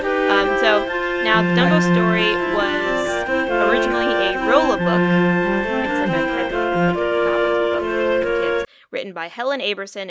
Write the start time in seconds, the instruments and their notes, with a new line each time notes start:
0.00 cello D#4, clarinet G4 B4 G5
0.43 cello E4, clarinet C5
0.87 cello F4, clarinet F4 A5
1.33 cello F3
2.19 cello F4
2.40 cello E4
2.62 cello D4, clarinet D5
2.83 cello C4
3.06 cello A#3, clarinet G5
3.26 cello C4, clarinet E4 C5
3.47 cello A3, clarinet F4 F5
3.70 clarinet G5
3.90 cello A#3, clarinet D5
4.33 cello C4, clarinet E4 C5
4.78 cello F3, clarinet F4 A5
5.43 cello G3
5.63 cello A3, clarinet C4
5.86 cello A#3, clarinet D4
6.07 cello C4, clarinet E4 G5
6.28 cello A#3
6.50 cello A3, clarinet F4 F5
6.74 cello F3
6.94 cello A#3, clarinet A#4 D5
7.78 cello A3, clarinet C5
8.22 cello A#3, clarinet A#4 C#5